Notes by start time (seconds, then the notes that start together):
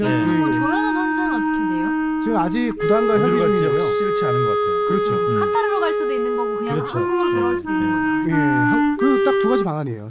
0.00 D#4
2.76 G#4
6.92 F4
7.62 D#4
8.28 D4
8.97 G4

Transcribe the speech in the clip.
그렇죠. 예, 예. 조현우 선수는 어떻게 돼요? 지금 아직 구단과 협의 중인데요. 확실치 않은 것 같아요. 그렇죠. 음. 카타르로 갈 수도 있는 거고 그냥 그렇죠. 한국으로 돌아올 예, 수도 있는 예. 거잖아요. 예, 그딱 두 가지 방안이에요.